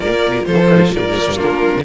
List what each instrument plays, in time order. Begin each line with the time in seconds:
0.00 cello A#3, viola F4, violin A#4 D5
0.45 cello F3, violin A4 C5
0.92 cello A#3, violin A#4 D5
1.36 viola D4, violin F4 A#4